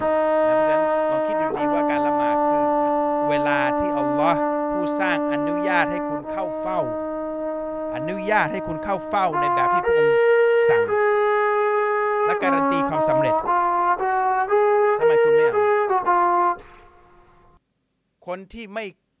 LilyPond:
\new Staff \with { instrumentName = "trombone" } { \time 4/4 \tempo 4 = 116 dis'2. d'4~ | d'1~ | d'1 | dis'1~ |
dis'2 f'4 ais'4~ | ais'4 gis'2. | cis'4 dis'4 f'4 fis'4 | gis'4 ais'4 gis'8. fis'16 f'4 | }